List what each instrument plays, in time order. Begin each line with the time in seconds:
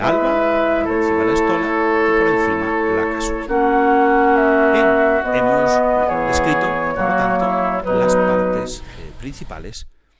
0.00 bassoon G#3, clarinet E4, oboe B4, flute E5
0.84 bassoon A3, oboe A4, flute C#5
3.48 bassoon A#3, clarinet C#4, oboe F#4, flute F#5
4.35 flute E5
5.22 clarinet B3, bassoon B3, flute D#5
6.07 bassoon E3, oboe G#4, flute C#5
6.95 bassoon F#3, clarinet A#3, oboe F#4
7.39 oboe E4
7.80 clarinet F#3, oboe D#4, flute B4
7.86 bassoon B2